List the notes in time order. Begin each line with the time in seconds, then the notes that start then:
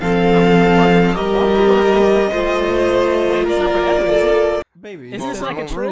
0.00 F3 C4 A4 F5
1.14 G3 G4 A#4 D#5
2.31 A3 F4 C5
3.43 A#3 A#4 D5
4.07 A4